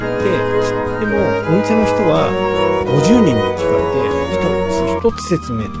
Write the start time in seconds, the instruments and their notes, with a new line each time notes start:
0.00 bassoon G#3, horn B3, flute D#4, violin G#4
1.06 horn C#4, violin A#4
1.42 horn D#4, flute G#4, violin B4
2.11 bassoon F#3, horn F#4, flute A#4, violin C#5
2.52 bassoon E3
2.83 bassoon D#3, flute B4, violin D#5
3.55 bassoon E3, horn G#4, violin C#5
3.95 bassoon C#3
4.28 bassoon F#3, horn F#4, flute A#4
4.65 horn E4